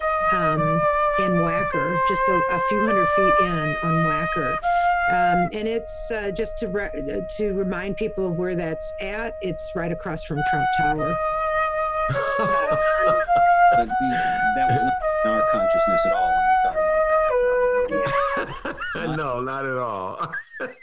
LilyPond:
\new Staff \with { instrumentName = "flute" } { \time 4/4 \tempo 4 = 104 dis''4 d''2 c''4~ | c''4 d''4 dis''2 | f''4. dis''2~ dis''8~ | dis''1~ |
dis''2 fis''4 dis''4~ | dis''4 cis''4 dis''4 f''4 | fis''2 dis''4 e''4 | fis''4 dis''4 b'4 cis''4 | }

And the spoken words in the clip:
um, and Wacker, just a, a, few hundred feet in on Wacker. Um, and it's uh, just to re- to remind people of where that's at. It's right across from Trump Tower. uh, but we, that was not in our consciousness at all when we thought about that. Um, that we, yeah. no, not at all.